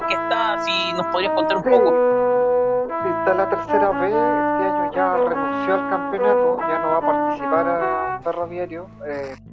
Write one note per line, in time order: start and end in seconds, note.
0.00 1.23 E4
1.23 1.64 D#4
1.65 2.88 B3
2.89 3.67 E4
3.67 3.88 D4
3.90 4.11 C#4
4.11 4.93 D4
4.94 5.11 C#4
5.11 5.31 B3
5.33 6.16 C#4
6.16 6.57 B3
6.59 7.00 E4
7.00 7.38 D4
7.38 7.79 C#4
7.80 8.21 F#4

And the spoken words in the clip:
¿En qué está? Si nos podrías contar un poco está la tercera vez, este año ya renunció al campeonato, ya no va a participar a Ferroviario. Eh,